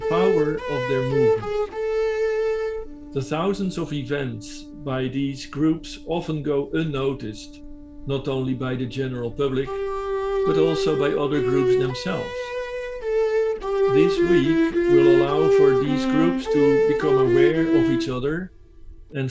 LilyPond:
\new Staff \with { instrumentName = "viola" } { \time 4/4 \tempo 4 = 106 a'4 b'4 a'8 gis'8 a'4~ | a'4 d'2.~ | d'1~ | d'1~ |
d'4 g'2. | fis'4 b'2 a'4 | g'4 f'8 e'8 f'4 g'4 | c'4 a'4 g'8 f'8 e'4 | }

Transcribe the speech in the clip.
power of their movement. The thousands of events by these groups often go unnoticed, not only by the general public, but also by other groups themselves. This week will allow for these groups to become aware of each other and